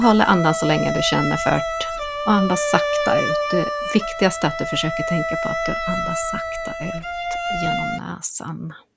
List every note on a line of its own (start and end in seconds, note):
0.00 1.98 E5
1.98 3.98 D5
4.00 7.00 E5
7.02 7.99 F5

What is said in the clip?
håller andan så länge du känner för det och andas sakta ut. Det viktigaste är att du försöker tänka på att du andas sakta ut genom näsan